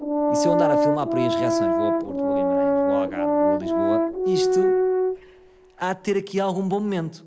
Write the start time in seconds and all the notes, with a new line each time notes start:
0.00 D4
1.00 E4
2.06 C#4
3.11 D4
3.60 E4
4.13 F#4